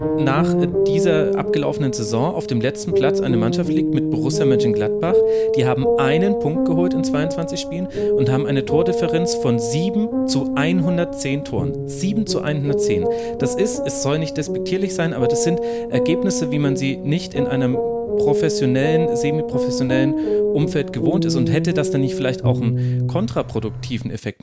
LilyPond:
\new Staff \with { instrumentName = "tuba" } { \time 4/4 \tempo 4 = 83 dis8 f8 g4 gis2 | g8 f8 dis4 gis4 a4 | ais4 c'4 cis'4 gis4 | ais2 c'4 cis'4 |
cis4 fis8 gis8 ais8 b8 cis'4 | fis4 ais4 b4 fis4 | b8 ais8 gis4 ais4 b8 dis'8 | gis8 fis8 e4 fis4 b,4 | }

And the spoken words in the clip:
nach äh, dieser abgelaufenen Saison auf dem letzten Platz eine Mannschaft liegt mit Borussia Mönchengladbach. Die haben einen Punkt geholt in 22 Spielen und haben eine Tordifferenz von 7 zu 110 Toren. 7 zu 110. Das ist, es soll nicht despektierlich sein, aber das sind Ergebnisse, wie man sie nicht in einem professionellen, semi-professionellen Umfeld gewohnt ist und hätte das dann nicht vielleicht auch einen kontraproduktiven Effekt?